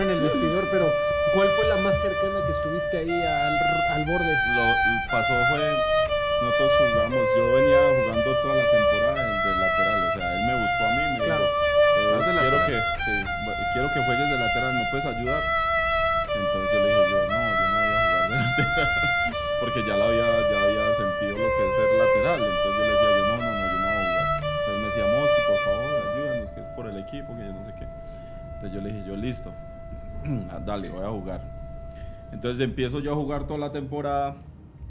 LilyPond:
\new Staff \with { instrumentName = "violin" } { \time 4/4 \tempo 4 = 59 d''2. f''4 | g''4 f''8 dis''8 d''4 c''4 | d''4 e''4 f''4 d''4 | e''8 f''16 g''16 f''2 e''4 |
d''4 e''4 f''4 d''4~ | d''4 c''4 d''4 e''4 | d''2 e''2~ | e''1 | }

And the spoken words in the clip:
En el vestidor, pero ¿cuál fue la más cercana que estuviste ahí al, al borde? Lo lo pasó fue, nosotros jugamos, yo venía jugando toda la temporada de, lateral, o sea, él me buscó a mí, me Claro. dijo, eh, Más de quiero lateral. que, sí, quiero que juegues de lateral, ¿me puedes ayudar? Entonces yo le dije, yo no, yo no voy a jugar de lateral, porque ya, la había, ya había sentido lo que es ser lateral, entonces yo le decía, yo no, no, no, yo no voy a jugar. Entonces me decía, Mosqui, por favor, ayúdanos, que es por el equipo, que yo no sé qué. Entonces yo le dije, yo listo, Ah, dale, voy a jugar. Entonces empiezo yo a jugar toda la temporada